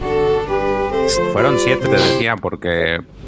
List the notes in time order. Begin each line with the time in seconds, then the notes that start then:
0.00 D3 D4 F#4 A4
0.46 G3 G4 B4
0.89 A3 C4 C5
1.12 F3 A3 C5
1.34 G3 F4 B4 D5
1.78 C3 E4 G4 C5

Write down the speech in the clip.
Fueron siete, te decía, porque